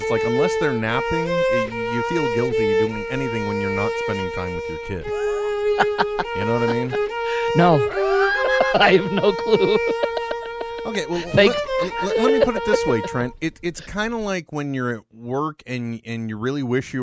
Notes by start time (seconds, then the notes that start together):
0.00 A4
0.87 A#4
1.26 C5
1.70 A#4
2.50 A4
2.89 A#4
5.03 G#4
6.23 A#4
6.90 G#4
7.09 A#4
7.70 G#4
7.93 G4
8.34 C5
8.76 A#4
11.25 D#5
11.48 D5
11.66 C5
11.89 A#4
12.08 A4
12.49 A#4